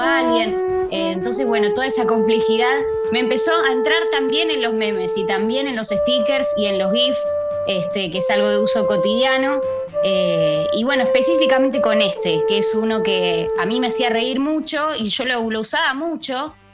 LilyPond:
\new Staff \with { instrumentName = "horn" } { \time 4/4 \tempo 4 = 133 e'4 fis'4 e'8 fis'8 gis'4 | a'1~ | a'1~ | a'4 d''2.~ |
d''2 c''2~ | c''2 d''2 | c''2 d''4 a'4~ | a'1 | }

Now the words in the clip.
a alguien. Eh, entonces, bueno, toda esa complejidad me empezó a entrar también en los memes y también en los stickers y en los GIFs, este, que es algo de uso cotidiano. Eh, y bueno, específicamente con este, que es uno que a mí me hacía reír mucho y yo lo, usaba mucho.